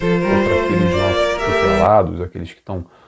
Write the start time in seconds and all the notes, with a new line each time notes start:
0.00 F3 F4 A4 C5
0.21 G3 A#4
0.46 A3 C5
0.71 F3
0.91 A#3 D5
1.17 A#4
1.38 A3 G4 E5
1.62 G3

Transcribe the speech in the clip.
ou para aqueles nossos tutelados, aqueles que estão